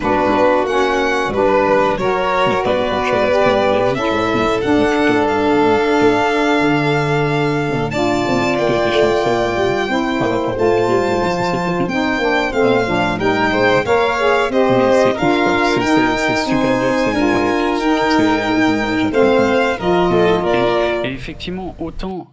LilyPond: <<
  \new Staff \with { instrumentName = "violin" } { \time 4/4 \tempo 4 = 91 b'4 fis''4 b'4 cis''4 | d''2 e''4 fis''4 | f''1 | a''4 g''2. |
a''2 g''4 f''4 | g''4 f''4 dis''4 f''4 | g''4 gis''2 g''4~ | g''4 f''4 dis''4 d''4 | }
  \new Staff \with { instrumentName = "violin" } { \time 4/4 fis'2~ fis'16 b'8. ais'4 | b'2 a'2~ | a'1 | d''2. c''4~ |
c''1 | ais'8 c''8 cis''4 c''4 ais'4~ | ais'4 c''4 ais'2~ | ais'4 c''4 ais'8 a'8 ais'4 | }
  \new Staff \with { instrumentName = "saxophone" } { \time 4/4 d'4 cis'4 d'4 fis'4~ | fis'4 g'4 e'4 d'4~ | d'1 | f'2. e'4 |
f'2 dis'8 d'8 c'8 d'8 | dis'4 ais'8 gis'8 g'4 f'4 | dis'2 f'4 dis'4~ | dis'4 c'4 f'2 | }
  \new Staff \with { instrumentName = "tuba" } { \time 4/4 b4 ais4 g4 fis4 | b2 cis'4 d'4~ | d'2 d2 | d'8 c'8 ais8 a8 ais8 g8 c'8 ais8 |
a8 g8 f4 c'8 ais8 a8 f8 | g8 gis8 ais4 c'4 d'4 | dis'4 c'4 d'4 dis'4~ | dis'4 a4 f4 ais4 | }
>>